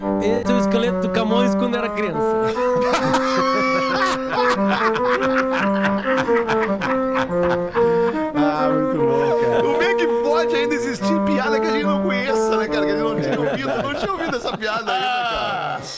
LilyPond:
\new Staff \with { instrumentName = "bassoon" } { \time 4/4 \tempo 4 = 142 g,4 g4 fis4 g4 | gis4 a4 b4 c'4~ | c'2~ c'16 b8 g8 a8 b16~ | b16 c'4 g4 c'8 ais8 a8 g16 |
f16 c'4 f4 ais4 dis'8 d'16~ | d'16 c'4 ais2~ ais8.~ | ais2 g4 a4 | g4 a4 d2 | }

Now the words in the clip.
Esse é o esqueleto do Camões quando era criança. Ah, muito bom, cara. Como é que pode ainda existir piada que a gente não conheça, né, cara? Que a gente não tinha ouvido. Eu não tinha ouvido essa piada ainda, cara.